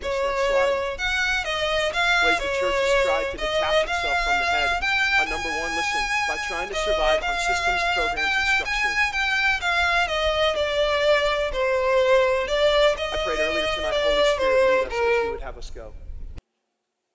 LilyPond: \new Staff \with { instrumentName = "violin" } { \time 4/4 \tempo 4 = 125 cis''2 fis''4 dis''4 | f''4 cis''2 dis''4 | f''2 g''4 gis''4~ | gis''2 dis''4 f''4~ |
f''4 g''4 gis''4 g''4 | f''4 dis''4 d''2 | c''2 d''4 dis''4~ | dis''4 d''4 c''4 ais'4 | }